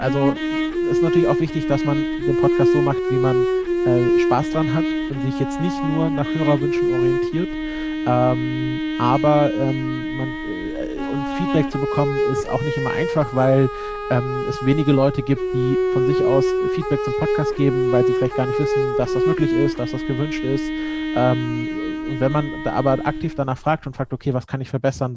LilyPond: \new Staff \with { instrumentName = "viola" } { \time 4/4 \tempo 4 = 82 cis'8 dis'8 f'4 dis'4 f'4 | fis'4 f'4 dis'4 cis'4~ | cis'8 dis'8 f'4 dis'2~ | dis'2. cis'4 |
gis'4 ais'4 gis'2~ | gis'4 fis'2 gis'4 | fis'4 gis'4 fis'8 e'8 dis'4~ | dis'1 | }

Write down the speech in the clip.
Also ist natürlich auch wichtig, dass man den Podcast so macht, wie man äh, Spaß dran hat und sich jetzt nicht nur nach Hörerwünschen orientiert. Ähm, aber ähm, man äh, und Feedback zu bekommen ist auch nicht immer einfach, weil ähm, es wenige Leute gibt, die von sich aus Feedback zum Podcast geben, weil sie vielleicht gar nicht wissen, dass das möglich ist, dass das gewünscht ist. Ähm, und wenn man da aber aktiv danach fragt und fragt, okay, was kann ich verbessern,